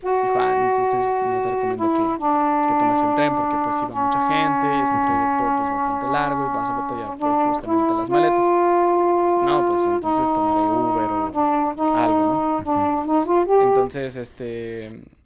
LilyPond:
\new Staff \with { instrumentName = "saxophone" } { \time 4/4 \tempo 4 = 138 fis'1 | e'4 d'2.~ | d'4 cis'2.~ | cis'1~ |
cis'8 d'4 e'4 f'4.~ | f'2. dis'4~ | dis'2 d'4 dis'4~ | dis'4 d'4 dis'8 f'8 g'4 | }